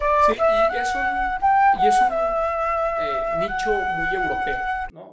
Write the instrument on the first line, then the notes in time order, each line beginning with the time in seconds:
flute
0.00 D5
0.38 E5
0.69 F#5
1.41 G5
1.76 F#5
2.10 E5
3.47 F#5